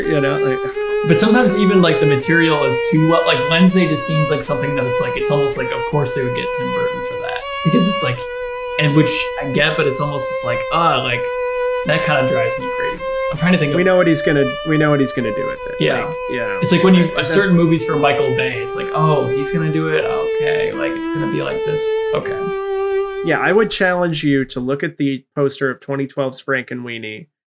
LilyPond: \new Staff \with { instrumentName = "violin" } { \time 4/4 \tempo 4 = 81 g'4 gis'4 fis'8 gis'8 ais'4 | b'4 cis''4 b'4 gis'8 ais'8 | b'2 cis''4 b'4~ | b'4 c''2 b'4 |
c''4 b'8 c''8 d''2~ | d''8 c''8 b'2. | a'4 g'2 a'4 | e'4 a'4 g'2 | }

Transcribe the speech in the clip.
You know, like But sometimes even like the material is too well. Like Wednesday just seems like something that it's like it's almost like of course they would get Tim Burton for that because it's like, and which I get, but it's almost just like ah like that kind of drives me crazy. I'm trying to think of. we know what he's gonna. We know what he's gonna do with it. Yeah. like, you know. It's like when you That's- certain movies for Michael Bay. It's like oh he's gonna do it. Okay, like it's gonna be like this. Okay, yeah, I would challenge you to look at the poster of 2012's Frankenweenie,